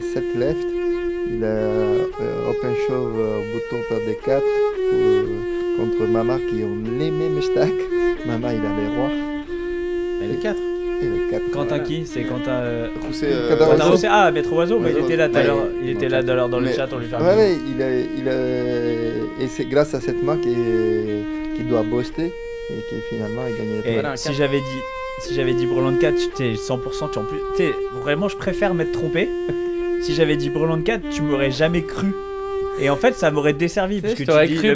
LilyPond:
\new Staff \with { instrumentName = "viola" } { \time 4/4 \tempo 4 = 57 f'4. fis'8 gis'4 ais'4 | gis'8 fis'8 f'4. fis'4 f'16 dis'16 | d'4 f'2~ f'8 dis'16 d'16 | dis'4 f'2. |
dis'2. f'4 | dis'4 ais'2 c''4 | f'4 g'2 f'4~ | f'4. d'8 g'2 | }